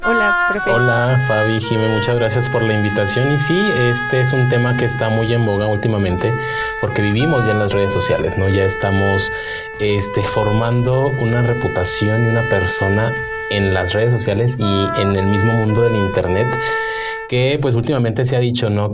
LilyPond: \new Staff \with { instrumentName = "oboe" } { \time 4/4 \tempo 4 = 111 f'4 fis'4 gis'4 ais'4 | gis'1~ | gis'2.~ gis'16 a'8.~ | a'8. gis'8 fis'4 b'4 a'8.~ |
a'2~ a'16 b'4.~ b'16~ | b'16 a'2.~ a'8.~ | a'2. e'4 | a'4 b'4 a'2 | }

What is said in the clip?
Hola, profe. Hola, Fabi, Jime, muchas gracias por la invitación. Y sí, este es un tema que está muy en boga últimamente, porque vivimos ya en las redes sociales, ¿no? Ya estamos este, formando una reputación y una persona en las redes sociales y en el mismo mundo del Internet que pues últimamente se ha dicho, ¿no?